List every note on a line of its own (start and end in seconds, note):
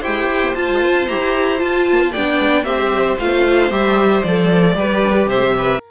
0.00 0.54 E4
0.00 0.55 G4
0.00 2.11 C5
0.00 0.54 G5
0.54 1.07 F4
0.54 1.07 A5
1.07 1.61 E4
1.07 1.58 G4
1.07 1.59 A#5
1.58 2.10 F4
1.58 2.14 F4
1.58 2.12 A5
2.11 2.64 B3
2.11 2.64 D4
2.11 2.64 D5
2.11 2.63 G5
2.63 3.16 C4
2.63 3.17 G4
2.63 4.74 C5
2.63 3.16 E5
3.19 3.70 A3
3.19 3.70 F4
3.19 3.71 F5
3.70 4.22 G3
3.70 4.22 G4
3.70 4.23 E5
4.23 4.76 F3
4.23 4.74 A4
4.23 5.28 D5
4.74 5.26 G3
4.74 5.79 G4
4.74 5.28 B4
5.26 5.79 C3
5.26 5.55 C5
5.26 5.79 E5
5.58 5.79 B4